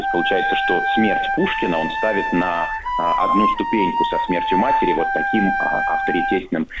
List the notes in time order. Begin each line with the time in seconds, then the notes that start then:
0.00 G5
1.37 A5
2.83 B5
3.19 C6
3.55 A#5
4.27 A5
4.97 G5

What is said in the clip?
есть получается, что смерть Пушкина он ставит на одну ступеньку со смертью матери, вот таким а, авторитетным